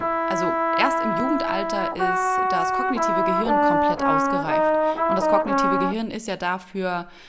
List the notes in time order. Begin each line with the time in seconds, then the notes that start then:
0.00 E4
1.98 F#4
2.96 E4
3.47 D4
3.97 C#4
4.47 D#4
4.96 E4
5.20 D#4
5.45 C#4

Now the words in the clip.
also erst im Jugendalter ist das kognitive Gehirn komplett ausgereift. Und das kognitive Gehirn ist ja dafür,